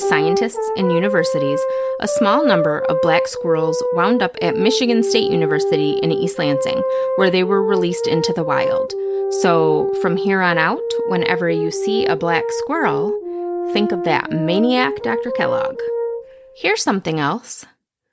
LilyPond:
\new Staff \with { instrumentName = "horn" } { \time 4/4 \tempo 4 = 118 g'4 a'8 b'8 c''2 | d''4. c''4 b'4.~ | b'8 a'4 g'2~ g'8~ | g'8 c''2 a'4 ais'8~ |
ais'8 c''4 g'2~ g'8~ | g'8 c''8 ais'4. gis'8 g'4 | ais'4 gis'4 f'2 | dis'4 gis'8 ais'8 c''4 ais'4 | }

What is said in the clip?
scientists and universities, a small number of black squirrels wound up at Michigan State University in East Lansing, where they were released into the wild. So from here on out, whenever you see a black squirrel, think of that maniac Dr. Kellogg. Here's something else.